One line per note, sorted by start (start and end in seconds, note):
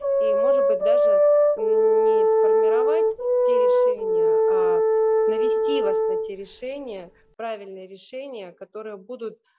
0.00 0.79 C#5
0.79 1.57 D5
1.57 3.15 A4
3.18 3.97 B4
3.97 6.34 A4